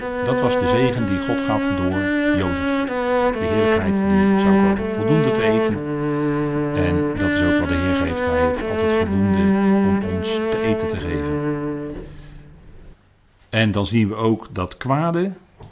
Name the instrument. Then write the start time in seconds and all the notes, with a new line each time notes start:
cello
0.00 B3
0.97 C#4
1.92 D4
2.42 C#4
2.87 B3
3.33 A3
3.81 G3
4.77 A3
5.73 D3
7.17 D4
7.64 C#4
8.07 B3
8.60 A3
9.06 G3
10.02 A3
10.99 D3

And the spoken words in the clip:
Dat was de zegen die God gaf door Jozef. De heerlijkheid die zou komen. Voldoende te eten. En dat is ook wat de Heer geeft. Hij heeft altijd voldoende om ons te eten te geven. En dan zien we ook dat kwade,